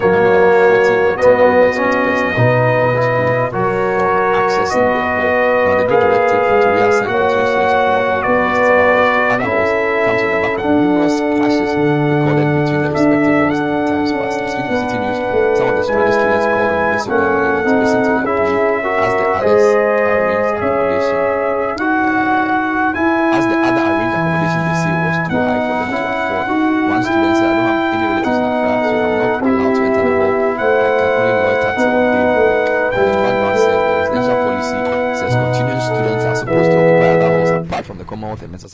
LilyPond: <<
  \new Staff \with { instrumentName = "trumpet" } { \time 4/4 \tempo 4 = 51 cis''4 dis''2 cis''4 | dis''4 f''4 fis''4 d''4 | e''4 fis''2 e''8 fis''8~ | fis''4. gis''4 fis''4 e''8~ |
e''8 dis''4 e''4 fis''4 gis''8~ | gis''4. fis''4. g''4 | fis''4 e''4 fis''2 | g''4 fis''2 e''4 | }
  \new Staff \with { instrumentName = "horn" } { \time 4/4 fis'2 b'4 ais'4 | b'2 cis''4 b'4 | a'1~ | a'8 b'2 a'4 gis'8 |
ais'8 c''4 cis''4 b'4.~ | b'1~ | b'8 a'8 g'4 c''4 b'4~ | b'2~ b'8 a'8 gis'4 | }
  \new Staff \with { instrumentName = "trombone" } { \time 4/4 ais4 b8 cis'8 dis'8 e'8 fis'4~ | fis'4 gis'4 fis'2 | e'4 d'2.~ | d'4. e'4 cis'8 dis'8 e'8 |
fis'8 gis'2 fis'4 e'8~ | e'4. dis'8 e'8 fis'8 e'4 | dis'4 e'2 dis'4 | e'2 dis'4 b4 | }
  \new Staff \with { instrumentName = "tuba" } { \time 4/4 fis4 b4 b,4 fis4 | b4 ais8 gis8 ais4 b4 | cis'4 d'4 d4 d'4 | cis'8 b8 a8 gis4 ais8 c'8 cis'8~ |
cis'8 gis4 cis'4 dis'4 e'8~ | e'8 e4 b8 cis'8 dis'8 e'4 | b4 c'8 b8 a4 b8 a8 | g8 a8 b4 b,4 e4 | }
>>